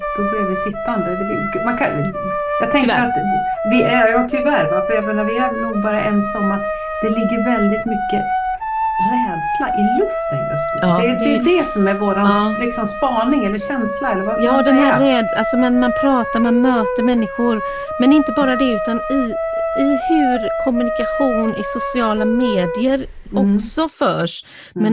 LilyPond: \new Staff \with { instrumentName = "flute" } { \time 4/4 \tempo 4 = 84 d''4 e''2 d''4 | fis''4 e''4 d''4 cis''4 | dis''2 e''4 fis''4 | a''4 gis''8 fis''8 e''2 |
dis''2. cis''4 | dis''4 e''4 dis''8 cis''8 b'4 | cis''4 dis''2 e''4 | fis''8 e''8 dis''4 cis''4 b'4 | }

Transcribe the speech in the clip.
då blir vi sittande. Det Man kan, jag tänker Tyvärr. att vi är, ja tyvärr, va? för jag menar, vi är nog bara ensamma att det ligger väldigt mycket rädsla i luften just nu. Ja, det, det- det är det som är vår Ja. liksom, spaning eller känsla, eller vad ska Ja, man den säga? här rädd, alltså man, man pratar, man möter människor, men inte bara det, utan i, i hur kommunikation i sociala medier Mm. också förs, med Mm.